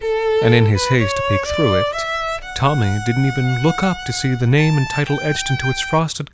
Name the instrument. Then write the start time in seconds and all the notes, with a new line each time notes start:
violin
0.01 A4
0.73 B4
0.98 C#5
1.45 D5
1.92 E5
2.42 F#5
4.56 A5
5.05 G5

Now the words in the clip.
and in his haste to peek through it, Tommy didn't even look up to see the name and title etched into its frosted